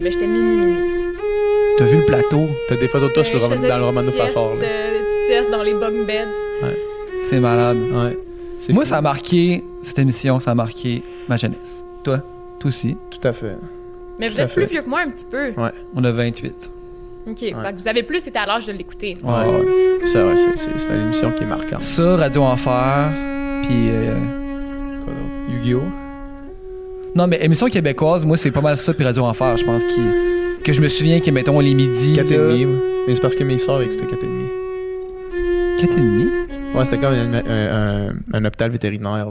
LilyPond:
\new Staff \with { instrumentName = "viola" } { \time 4/4 \tempo 4 = 51 f'4 gis'4 ais'4 gis'4~ | gis'2 fis'4 f'4~ | f'1~ | f'1~ |
f'8 fis'8 f'8 dis'4 cis'4.~ | cis'2~ cis'8 fis'4.~ | fis'4 f'4 fis'2~ | fis'2 f'4 cis'4 | }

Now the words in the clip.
Mais j'étais mini-mini. T'as vu le plateau? T'as des photos de toi Ouais, sur le je Roman- dans le des Romano Fafard. euh, Des petites siestes dans les bunk beds. C'est malade. Ouais. Moi, fou. ça a marqué, cette émission, ça a marqué ma jeunesse. Toi? Toi aussi? Tout à fait. Mais vous Tout êtes plus vieux que moi un petit peu. Ouais. On a 28. OK. Fait que vous avez plus été à l'âge de l'écouter. Ouais, Ouais. Ça, ouais, c'est, c'est, c'est une émission qui est marquante. Ça, Radio Enfer, puis... euh, Quoi d'autre? Yu-Gi-Oh! Non, mais émission québécoise, moi, c'est pas mal ça, puis Radio Enfer, je pense, qui... que je me souviens que, mettons, les midis... 4 et là- demi. Mais c'est parce que mes sœurs écoutaient 4 et demi. 4 et demi? Ouais, c'était comme un, un- un- un hôpital vétérinaire.